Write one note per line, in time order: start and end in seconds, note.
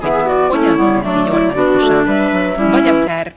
0.00 0.51 E3
0.00 0.51 B3
0.00 0.25 G#4
0.00 0.27 E5
0.25 0.51 F#4
0.25 0.51 D5
0.51 0.77 A3
0.51 0.76 C#4
0.51 1.02 E4
0.51 1.03 C#5
0.76 1.04 G3
0.76 1.02 B3
1.02 1.55 F#3
1.02 1.53 A3
1.02 1.30 D4
1.02 2.06 D5
1.30 1.54 E4
1.54 1.80 B3
1.54 2.55 D4
1.54 2.05 F#4
1.80 2.05 A3
2.05 2.31 G3
2.05 2.57 B4
2.05 3.08 E5
2.32 2.56 F#3
2.55 2.82 G3
2.55 3.06 C#4
2.55 3.08 E4
2.83 3.08 E3